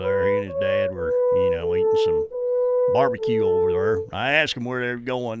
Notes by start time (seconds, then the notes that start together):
0.00 B4
0.46 C#5
0.95 B4
1.60 A4
2.30 B4
3.18 A4